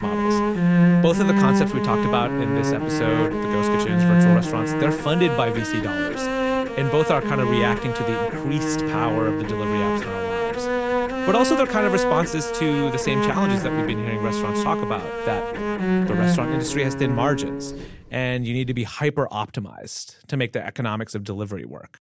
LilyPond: \new Staff \with { instrumentName = "cello" } { \time 4/4 \tempo 4 = 108 gis4 f4 g4 gis4 | cis4 dis4 gis4 f4 | dis4 ais4 dis'8 d'8 c'4 | ais4 gis4 ais4 dis4~ |
dis4 gis4 ais4 b4 | c'4 b4 ais4. gis8 | g8 dis8 gis2 ais4 | gis8 fis8 f8 dis8 cis2 | }